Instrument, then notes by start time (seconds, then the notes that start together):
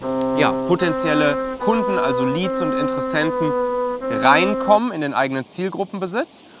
bassoon
0.01 C3
0.77 C4
1.58 B3
2.41 C4
3.18 B3
3.99 C4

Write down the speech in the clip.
ja, potenzielle Kunden, also Leads und Interessenten reinkommen in den eigenen Zielgruppenbesitz